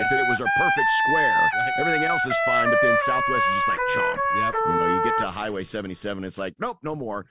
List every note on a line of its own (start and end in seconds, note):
0.00 0.38 F#5
0.44 0.77 G5
0.77 1.52 A5
1.52 2.27 F#5
2.28 2.65 E5
2.65 3.01 D5
3.01 3.76 C#5
3.77 4.15 B4
4.15 4.53 C#5
4.53 5.28 A4